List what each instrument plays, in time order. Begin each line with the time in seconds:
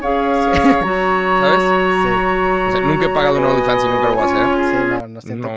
0.00 bassoon C#4, clarinet G#4, oboe C#5, flute F5
0.82 bassoon F#3, clarinet F#4, flute A#5
3.33 bassoon B3, oboe D#5, flute G#5
4.16 bassoon C#4, clarinet F4, oboe C#5
4.56 oboe G#4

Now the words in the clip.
Sí. ¿sabes? sí. O sea, nunca he pagado un OnlyFans y nunca lo voy a hacer. Sí, no, no siento No.